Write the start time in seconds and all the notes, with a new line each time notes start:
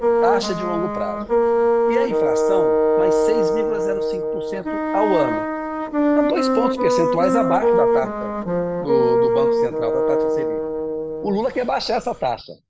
0.00 A#3
0.41 G#3
1.28 A#3
2.08 D#3
4.64 D#4
5.91 D4
6.34 C4
6.75 B3
7.17 C4
7.60 A#3
8.02 G#3
8.44 F3
8.86 A#3
9.69 D#3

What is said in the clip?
taxa de longo prazo. E a inflação, mais 6,05% ao ano. Está dois pontos percentuais abaixo da taxa do, do Banco Central, da taxa Selic. O Lula quer baixar essa taxa.